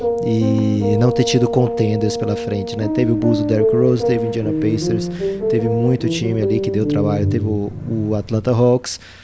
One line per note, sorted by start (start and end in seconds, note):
0.00 0.40 A#3
0.40 0.80 C4
0.80 2.80 A#3
2.81 3.21 D#4
3.22 3.56 D4
3.56 3.96 A3
3.99 4.39 A#3
4.41 4.81 D#3
4.81 5.19 F3
5.19 5.39 G3
5.40 5.58 A3
5.58 5.98 A#3
6.00 6.20 E3
6.22 6.39 F#3
6.39 6.79 G3
6.81 7.20 D3
7.20 7.60 G2